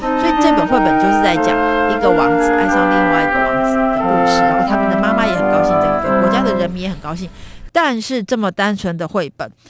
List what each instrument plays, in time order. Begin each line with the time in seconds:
0.00 bassoon C4, clarinet D#4, oboe D#5, flute A5
0.34 bassoon D4
0.67 bassoon D#4, oboe A#4, flute G5
1.34 bassoon A3, oboe C5, flute F5
2.00 bassoon A#3, clarinet D4, oboe A#4
2.38 oboe G#4
2.66 bassoon B3, oboe G4
3.30 bassoon C4, clarinet C4, flute E5
3.98 bassoon F3, oboe A4, flute F5
4.65 bassoon G3, oboe G4, flute E5
5.02 oboe F4
5.33 bassoon G2, clarinet B3, flute D5
5.68 oboe E4
6.02 bassoon C3, clarinet G3, flute C5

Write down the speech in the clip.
所以这本绘本就是在讲一个王子爱上另外一个王子的故事，然后他们的妈妈也很高兴，整个国家的人民也很高兴。但是这么单纯的绘本，